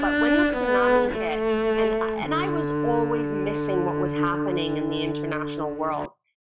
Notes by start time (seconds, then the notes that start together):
0.00 D4
0.53 B3
1.13 A3
2.21 D3